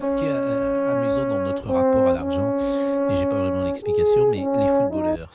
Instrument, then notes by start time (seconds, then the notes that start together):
horn
0.00 C#4
1.67 C4
2.17 C#4
3.82 G#4
4.35 C#4
4.90 D#4